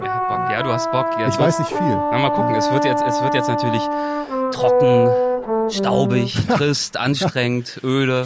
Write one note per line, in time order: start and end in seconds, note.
0.00 0.57 F#4
0.57 1.71 E4
1.73 4.28 D4
4.28 4.55 C4
4.55 5.41 B3
5.46 5.72 A3
5.72 6.29 G3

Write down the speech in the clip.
Er hat Bock, ja, du hast Bock. Jetzt ich weiß nicht viel. Na, mal gucken, ja. es wird jetzt, es wird jetzt natürlich trocken, staubig, trist, anstrengend, öde.